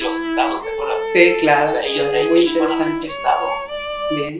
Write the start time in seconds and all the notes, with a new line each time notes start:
0.00 E4
0.62 A4
1.83 G#4
2.44 E4
3.07 C#5
3.68 D5